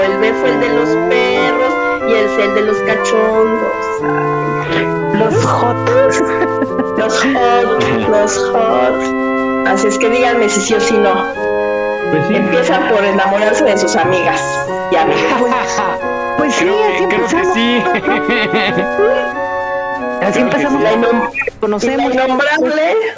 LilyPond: <<
  \new Staff \with { instrumentName = "trumpet" } { \time 4/4 \tempo 4 = 90 c''2 f''4 e''4 | d''4 c''4 b'2 | a'2 d''2~ | d''4 e''2 f''4 |
g''4 gis''2 ais''4 | gis''8 fis''8 gis''4 ais''2 | gis''4 ais''4 gis''4 fis''4 | gis''4 a''4 gis''2 | }
  \new Staff \with { instrumentName = "horn" } { \time 4/4 g'4 a'4. b'8 c''4 | b'4 a'2 gis'4 | e'2 a'4 g'4~ | g'2. gis'4 |
ais'4 c''4 cis''2 | c''4 cis''2.~ | cis''2~ cis''8 b'8 a'4 | d''4 cis''4 dis''4 cis''8 b'8 | }
  \new Staff \with { instrumentName = "trombone" } { \time 4/4 e'2 f'4 g'4~ | g'8 f'8 e'4 f'4 e'8 d'8 | c'2. b8 c'8 | d'8 b8 c'2. |
cis'4 dis'4 gis'4 fis'8 f'8 | dis'4 f'4 fis'2 | f'4 fis'4 f'4 fis'4~ | fis'2. f'4 | }
  \new Staff \with { instrumentName = "tuba" } { \time 4/4 c'4 a4 d'4 c'4 | g4 a4 d4 e4 | a,4 a4 fis4 g8 a8 | b8 g8 c'2. |
ais4 gis4 f4 fis4 | gis4 cis4 fis8 gis8 ais4 | b8 ais8 gis8 fis8 cis'4 d'8 cis'8 | b4 cis'4 b4 cis'4 | }
>>